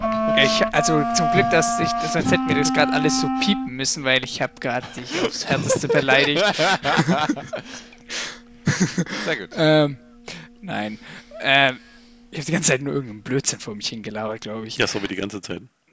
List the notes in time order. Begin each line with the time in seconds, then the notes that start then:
0.00 A3
0.73 A#3
2.22 C4
3.70 A#3